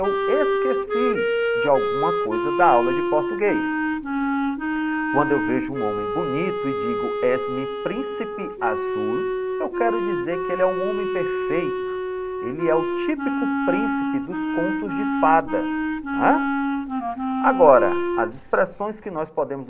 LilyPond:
\new Staff \with { instrumentName = "clarinet" } { \time 4/4 \tempo 4 = 105 g'4. gis'8 ais'4 gis'4 | f'2 dis'4 cis'4 | dis'2 gis'2~ | gis'2. fis'4~ |
fis'4 f'4 fis'2~ | fis'2 f'4 cis'4~ | cis'4 dis'4 cis'4 dis'4 | cis'4. c'16 ais16 c'4 f'4 | }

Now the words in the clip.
eu esqueci de alguma coisa da aula de português. Quando eu vejo um homem bonito e digo es mi príncipe azul, eu quero dizer que ele é um homem perfeito. Ele é o típico príncipe dos contos de fada. Agora, as expressões que nós podemos